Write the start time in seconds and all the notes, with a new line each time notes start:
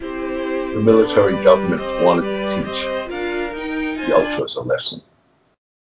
0.00 C4 E4 G4 C5
0.86 B3 D4 D5
1.07 A4
1.30 G3 G4 B4
1.76 C4 C5 D#5
2.20 G3 B4 D5
2.63 C4 C5 D#5
3.06 D4 F4 A#4 F5
3.52 D#4 G5
3.96 F4 C5 G#5
4.19 D4 D5